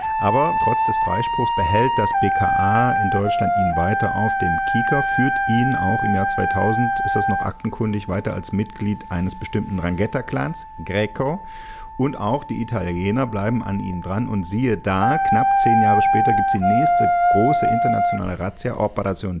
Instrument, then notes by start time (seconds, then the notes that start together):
flute
0.00 A5
1.07 A#5
2.13 G5
3.23 F5
3.72 G5
7.47 A5
14.98 G5
16.60 F5